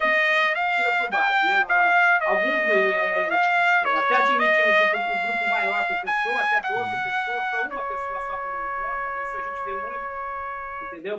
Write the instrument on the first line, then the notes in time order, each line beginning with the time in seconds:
trumpet
0.00 D#5
0.55 F5
1.11 G5
1.68 F5
2.20 D#5
3.30 F5
3.84 C#5
4.39 D#5
4.93 F5
6.06 G#5
6.63 F#5
7.70 C#5